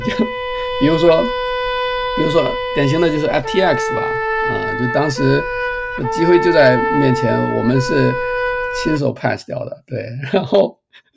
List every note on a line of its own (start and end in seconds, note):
0.00 3.43 B4
3.43 5.15 A4
5.15 6.01 B4
6.02 7.73 A4
7.73 8.99 B4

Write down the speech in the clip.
就比如说，比如说典型的就是 FTX 吧，啊，就当时 那机会就在面前，我们是 亲手 pass 掉的，对，然后。